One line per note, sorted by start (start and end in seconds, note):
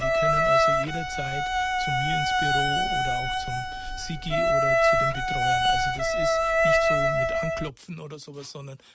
0.00 0.86 E5
0.87 4.30 F#5
4.30 5.14 E5
5.14 5.98 F#5
5.98 7.69 E5